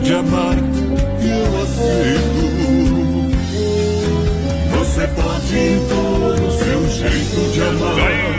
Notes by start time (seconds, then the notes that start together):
0.00 C4
0.89 C#4
1.76 A#3
2.61 C4
3.53 G#3
4.41 C#4
5.53 B3
6.19 A#3
7.29 G#3